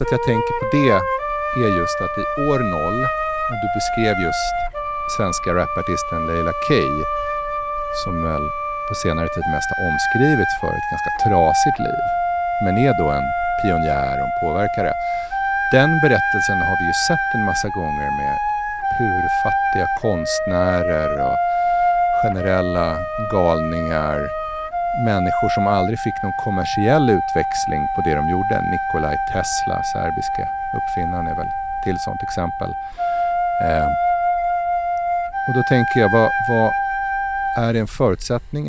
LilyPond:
\new Staff \with { instrumentName = "flute" } { \time 4/4 \tempo 4 = 51 ais'8 c''8 d''4 dis''4 f''4 | d''1 | g''4 gis''8 g''8 f''2~ | f''4 g''2 gis''4 |
g''4 dis''4 f''4 dis''4~ | dis''4 f''4 g''2~ | g''1 | f''2 g''2 | }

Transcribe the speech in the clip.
att jag tänker på det är just att i år noll, och du beskrev just svenska rapartisten Leila Kay, som väl på senare tid mest har omskrivits för ett ganska trasigt liv, men är då en pionjär och en påverkare. Den berättelsen har vi ju sett en massa gånger med purfattiga konstnärer och generella galningar, människor som aldrig fick någon kommersiell utväxling på det de gjorde. Nikolaj Tesla, serbiske uppfinnaren, är väl till sånt exempel. Eh, och då tänker jag, vad, vad, är en förutsättning,